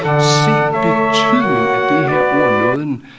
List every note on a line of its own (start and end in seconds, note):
0.00 0.72 D3
0.00 1.36 A4
0.00 0.72 D5
0.00 0.72 F#5
0.72 1.39 A3
0.72 2.08 C#5
0.72 1.40 E5
1.39 2.07 A#3
1.39 2.76 F#4
1.39 2.07 F#5
2.07 2.76 B3
2.07 2.76 B4
2.07 2.75 D5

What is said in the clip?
se betydning af det her ord nåden,